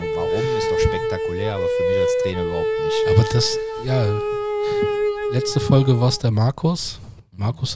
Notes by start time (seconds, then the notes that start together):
0.00 A4
1.54 B4
2.32 A4
3.85 G#4